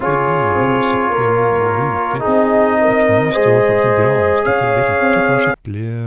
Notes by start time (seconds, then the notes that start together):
0.00 C#4 F4 G#4 C#5
0.53 C4
1.09 A#3 A#4
2.19 D#4 G#4 D#5
2.25 C4
2.80 A#4
3.32 G#3 G#4 C5
4.44 C#4 C#5 F5
5.00 C4